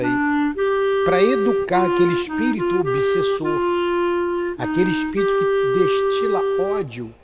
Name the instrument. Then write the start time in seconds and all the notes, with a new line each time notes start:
clarinet
0.00 D4
0.55 G4
1.68 F4
2.25 D#4
2.56 F4
2.83 G4
3.41 F4
4.57 D#4
5.13 G4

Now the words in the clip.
aí. Para educar aquele espírito obsessor, aquele espírito que destila ódio